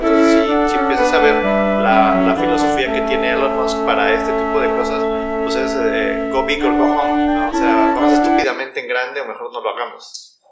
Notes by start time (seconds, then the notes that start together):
0.00 C#4 E4 A4 E5
0.45 D4 F#5
0.73 C#4
0.96 B3 B4
1.19 A3
1.42 G3 E5
1.88 C#4 A4
2.12 F#3
2.35 E3 D4 F#5
2.56 D3
2.84 A3 C#4 E5
6.58 D4 F#5
7.26 G5
7.51 C#4 E4 A5
7.96 D4 F#5
8.22 E4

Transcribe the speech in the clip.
Entonces si, si empiezas a ver la, la filosofía que tiene Elon Musk para este tipo de cosas, pues es eh, go big or go home. ¿no? O sea, vamos estúpidamente en grande o mejor no lo hagamos.